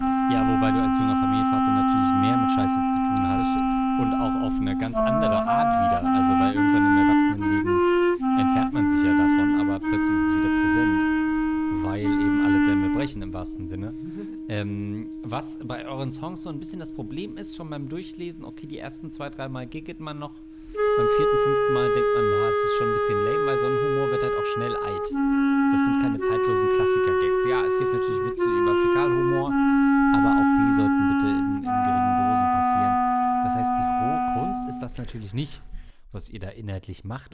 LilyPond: \new Staff \with { instrumentName = "clarinet" } { \time 4/4 \tempo 4 = 55 c'1~ | c'8 a8 ais8 c'8 d'8. dis'16 f'8 c'8 | d'4 dis'2 d'4 | dis'1~ |
dis'2. gis'4~ | gis'2. cis'4 | fis'2 f'4 cis'4~ | cis'4 b2. | }